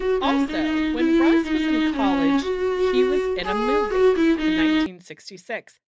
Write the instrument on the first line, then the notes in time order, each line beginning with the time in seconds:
viola
0.00 F#4
0.21 C#4
0.48 D#4
0.98 E4
1.44 D#4
1.93 C#4
2.41 F#4
3.45 G#4
3.90 F#4
4.15 E4
4.38 D#4